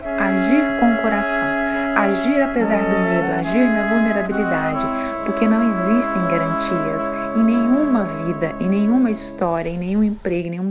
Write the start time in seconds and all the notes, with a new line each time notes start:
0.00 C#4 G#4 E5
1.72 C#3
2.57 F#3 A4 D#5
3.03 E5
3.21 F#5
3.42 G#3 G#4 E5
4.27 C4 F#4 D#5
4.72 E4 C#5
5.14 C#3 G#3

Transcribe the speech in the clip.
agir com o coração, agir apesar do medo, agir na vulnerabilidade, porque não existem garantias em nenhuma vida, em nenhuma história, em nenhum emprego, em nenhum